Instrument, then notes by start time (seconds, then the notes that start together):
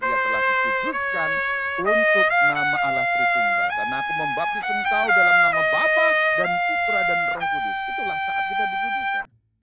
trumpet
0.01 C5
0.92 C#5
1.85 D#5
2.30 F5
2.55 F#5
2.77 F5
3.69 G#5
4.62 F#5
4.85 G5
5.08 F5
5.53 D#5
6.44 F5
7.39 G5